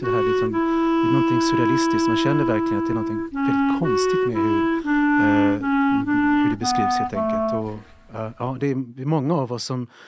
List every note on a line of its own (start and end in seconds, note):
0.00 0.50 F#4
0.50 3.29 E4
3.31 3.81 C#4
3.81 4.31 F#4
4.31 4.82 E4
4.82 5.58 D4
5.58 6.03 C#4
6.03 6.54 D4
6.59 7.10 B3
7.12 7.62 A3